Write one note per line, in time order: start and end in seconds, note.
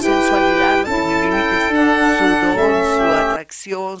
0.00 0.85 E4
0.00 0.85 G4
0.00 0.85 B4
0.00 0.84 G5
0.84 1.68 C#4
0.84 1.71 E4
0.84 2.96 A4
0.84 1.26 A5
1.31 1.73 G5
1.68 2.53 D4
1.68 2.56 D4
1.68 2.57 F#5
2.55 3.36 A3
2.55 3.36 C#4
2.55 3.36 E5
2.97 3.36 G4